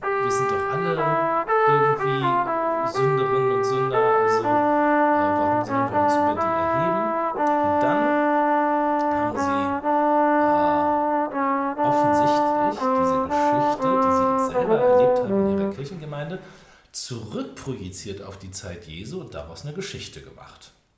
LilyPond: \new Staff \with { instrumentName = "trombone" } { \time 4/4 \tempo 4 = 122 g'2 e'4 a'4 | g'8 f'8 e'4 g'2 | a'4 d'2~ d'8 cis'8 | d'4 e'2 d'4~ |
d'2. cis'4 | d'2. cis'4 | d'2 c'4 d'4 | c'4. b16 a16 b4 g4 | }